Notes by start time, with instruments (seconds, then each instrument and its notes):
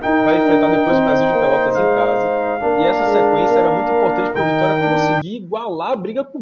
0.00 trombone D#4, tuba D#4, horn A#4, trumpet G5
0.43 tuba D4
0.87 tuba C4, horn C5
1.32 tuba A#3
1.74 tuba G#3, trumpet F5
2.60 tuba A#3, trombone D4, horn A#4
3.05 tuba G#3
3.47 tuba A#3
4.35 tuba D#3, trombone D#4, trumpet G5
4.79 trombone D4